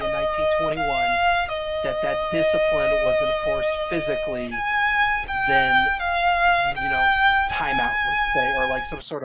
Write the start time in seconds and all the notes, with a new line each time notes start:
0.00 D#5
0.76 F5
1.48 D#5
4.50 G#5
5.27 G5
5.99 F5
6.75 G5
7.49 G#5